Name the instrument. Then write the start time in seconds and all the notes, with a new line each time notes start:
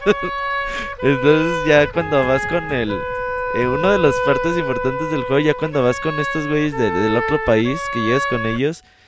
oboe
0.00 C#5
0.98 B4
1.94 G#4
2.87 B4
5.71 C#5
6.71 A4
7.64 C#5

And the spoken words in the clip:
Entonces ya cuando vas con el... Eh, una de las partes importantes del juego, ya cuando vas con estos güeyes del otro país, que llegas con ellos